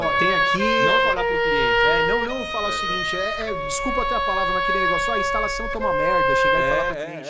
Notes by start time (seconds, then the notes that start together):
0.01 C#5
0.58 C5
1.16 A#4
2.28 D#5
3.46 C#5
5.80 C5